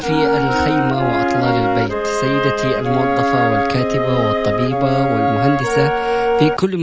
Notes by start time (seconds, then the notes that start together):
0.00 A#3 C#4 A#4 F#5
0.45 C4 D#4
0.92 C#4 F4 F5
0.99 G#4
1.43 F#4 A#4
1.87 G#3 G#4 C5 D#5
2.83 C#4 C#5 F5
3.74 C4 D#5
4.69 C#4 C#5 F5
5.61 A#3 A#4 F#5